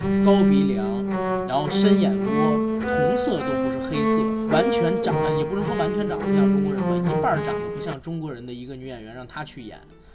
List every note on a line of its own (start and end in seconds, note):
0.00 1.11 G3
1.11 1.68 F#3
1.70 2.25 G3
2.25 2.82 A3
2.83 3.38 B3
3.38 3.94 C4
3.94 4.50 A3
4.53 5.10 A#3
5.10 5.64 D#3
5.64 6.21 G#3
6.23 6.79 G3
6.79 7.07 F3
7.07 7.34 D#3
7.34 7.91 G#3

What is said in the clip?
高鼻梁，然后深眼窝，瞳色都不是黑色，完全长呃也不能说完全长得不像中国人吧，一半长得不像中国人的一个女演员让她去演，